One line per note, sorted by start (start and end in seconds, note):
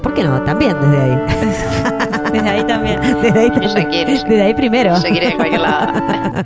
0.00 1.06 F#3
0.00 1.58 D4
0.00 6.32 A4
0.00 1.07 D5
1.07 2.12 A3
1.07 2.10 E5
1.59 2.10 C#4
2.10 5.28 D3
2.10 4.73 D4
2.10 5.25 F#5
4.75 5.27 E4
5.27 5.79 D4
5.27 5.80 F#4
5.27 6.32 A5
5.79 6.32 C#4
5.79 6.32 E4